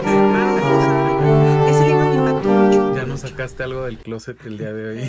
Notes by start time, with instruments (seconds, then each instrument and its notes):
0.00 double bass G3, saxophone D4 G4, violin A#4
0.32 saxophone F#4
0.59 double bass C#3, saxophone E4 G4
1.19 double bass D3, saxophone A3, violin A4
1.53 saxophone D4
1.82 saxophone F#4
2.12 saxophone C4
2.40 double bass G3, saxophone A#3 D4, violin G4